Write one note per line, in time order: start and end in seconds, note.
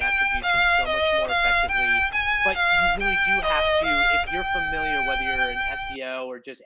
0.00 0.41 G5
0.43 0.85 F5
0.85 1.27 D#5
1.28 1.68 F5
1.68 2.11 G5
2.12 2.54 G#5
2.54 2.97 F5
3.00 3.42 G5
3.42 3.83 D#5
3.83 4.26 F5
4.26 5.96 G5